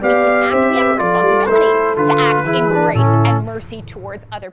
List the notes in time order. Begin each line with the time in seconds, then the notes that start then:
0.00 B3 G4 D5 F5
0.49 C4 C5 E5
0.73 B4
0.97 F3 F4 A4 D5
1.21 G3
1.46 A3 E4 C5
1.96 D3 F4 B4
2.43 E3 E4 G#4
2.73 D4
2.93 A2 C#4 E4 A4